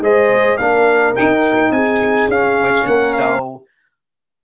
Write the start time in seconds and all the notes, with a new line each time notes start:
0.00 G#3 G#4 C5 D#5
0.57 A#3 D4 A#4 F5
1.15 D#4 G5
1.70 C4 G#4 G#5
2.28 C#4 F5
2.86 A#3 A#4 F#5
3.13 F5